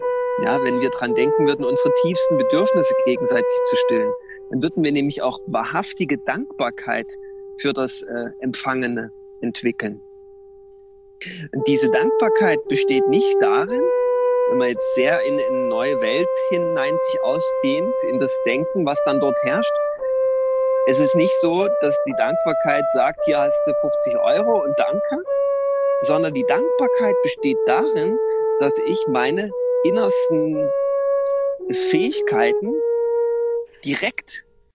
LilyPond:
\new Staff \with { instrumentName = "horn" } { \time 4/4 \tempo 4 = 57 b'4 a'8 b'8 c''4 b'4 | g'1~ | g'2. a'4 | g'4 b'4 c''2~ |
c''2 d''4 c''4~ | c''8 d''8 e''4 d''2 | cis''4 b'4 a'2 | b'4 cis''4 fis'8 gis'8 ais'4 | }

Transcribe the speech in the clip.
Ja, wenn wir dran denken würden, unsere tiefsten Bedürfnisse gegenseitig zu stillen, dann würden wir nämlich auch wahrhaftige Dankbarkeit für das äh, Empfangene entwickeln. Und diese Dankbarkeit besteht nicht darin, wenn man jetzt sehr in, in eine neue Welt hinein sich ausdehnt, in das Denken, was dann dort herrscht. Es ist nicht so, dass die Dankbarkeit sagt, hier hast du 50 Euro und danke, sondern die Dankbarkeit besteht darin, dass ich meine innersten Fähigkeiten direkt